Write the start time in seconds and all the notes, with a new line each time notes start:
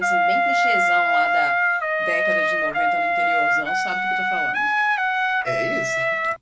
0.00 F5
1.80 D#5
2.74 F5
3.65 F#5
4.54 G#5
4.97 F#5
5.45 E5